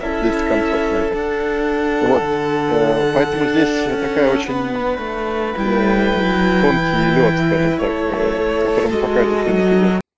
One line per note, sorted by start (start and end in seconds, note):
0.00 1.11 C#4
0.00 1.12 E4
0.00 4.46 A4
0.00 1.11 E5
1.12 5.55 D4
1.12 2.21 D4
1.12 5.57 F#5
2.21 3.32 D3
3.36 3.90 D4
3.90 4.45 C#4
4.46 4.98 B3
4.46 7.80 B4
4.98 5.53 A3
5.55 6.12 G3
5.55 8.89 E4
5.55 7.78 G5
6.13 6.68 F#3
6.68 7.78 E3
7.78 8.89 A3
7.78 10.01 A4
7.78 8.89 C#5
8.89 9.46 G#3
8.89 10.00 F#4
8.89 10.01 D#5
9.47 10.01 F#3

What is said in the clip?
10 э, концов на этом. Вот. Э, поэтому здесь такая очень э, тонкий лед, скажем так, э, по которому пока этот рынок идет.